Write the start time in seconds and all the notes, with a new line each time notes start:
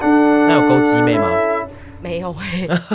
0.00 D4 A4 F#5
1.12 C#4 E4 E5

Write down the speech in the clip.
那有勾机妹吗？没有哎，